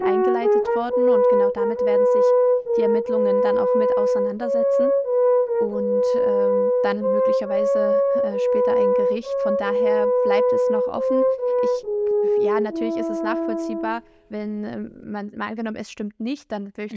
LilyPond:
\new Staff \with { instrumentName = "horn" } { \time 4/4 \tempo 4 = 137 fis'4 gis'8 ais'8 b'4. ais'8 | b'2 ais'4 b'4~ | b'2 cis''4. b'8~ | b'8 ais'8 b'2. |
c''4 cis''2 b'4~ | b'4 cis''4 b'2~ | b'4 c''4 b'4 gis'4~ | gis'4 e'2. | }